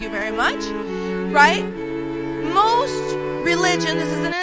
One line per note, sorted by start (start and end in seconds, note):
0.00 0.44 A3
0.00 1.74 C#4
0.00 0.87 E4
0.00 2.59 A4
0.46 0.86 G#3
0.86 1.72 F#3
0.86 1.28 F#4
1.28 1.71 G#4
1.73 2.60 C#3
1.73 2.60 E4
1.73 3.44 A4
2.59 3.45 D3
2.59 3.47 F#4
2.59 4.32 B4
3.44 4.32 E3
3.44 3.91 E4
3.44 4.31 G#4
3.91 4.32 D4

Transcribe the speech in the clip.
you very much. Right? Most religion, this isn't an